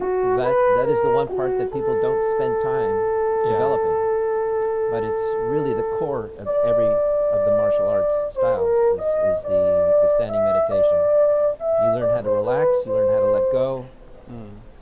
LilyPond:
\new Staff \with { instrumentName = "horn" } { \time 4/4 \tempo 4 = 140 fis'4 b'4 ais'4 fis'4 | a'1~ | a'1~ | a'2. d''4~ |
d''2.~ d''8 c''8 | ais'4 dis''4 d''2 | e''4 d''2 e''4 | d''8 c''8 b'4 c''2 | }